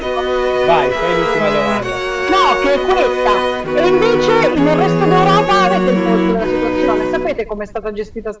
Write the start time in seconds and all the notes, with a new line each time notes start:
0.00 B3 F#4 B4 D#5
0.90 A#3 G#4 E5
1.37 G#3
1.81 A#3 F#4 C#5 F#5
2.74 B3 B4 D#5
3.64 D#3 B3 F#4 B4
4.55 E3 G#4 C#5
5.46 F#3 A#3 F#4
5.94 E4
6.38 B2 F#3 D#4 B4